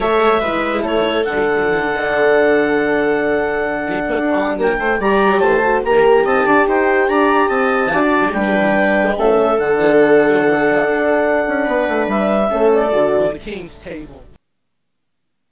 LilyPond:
<<
  \new Staff \with { instrumentName = "clarinet" } { \time 4/4 \tempo 4 = 144 e''2 cis''4 fis''4~ | fis''1~ | fis''2. g''4 | ais''4 a''4 ais''4 a''4 |
g''4 ais''4 a''2 | g''2 e''4 fis''4~ | fis''1~ | fis''4 e''4. d''4. | }
  \new Staff \with { instrumentName = "viola" } { \time 4/4 cis''4 b'4 a'2~ | a'1~ | a'2. ais'8 c''8 | d''4 c''4 ais'4 dis''8 d''8 |
c''4 d''4 dis''4 d''4 | b'2 a'2~ | a'1 | b'2 a'2 | }
  \new Staff \with { instrumentName = "horn" } { \time 4/4 a'4 e'2 d'4~ | d'1~ | d'1 | g'4. fis'8 g'2~ |
g'2. fis'4 | d'2 cis'4 d'4~ | d'1~ | d'2 cis'4 fis'4 | }
  \new Staff \with { instrumentName = "bassoon" } { \time 4/4 a4 gis4 a4 d4~ | d1~ | d2 d'4 ais8 a8 | g4 a4 ais4 c'8 d'8 |
dis'4 d'4 c'4 d'4 | g2 a4 d4~ | d2 d'4. cis'8 | b8 a8 g4 a4 d4 | }
>>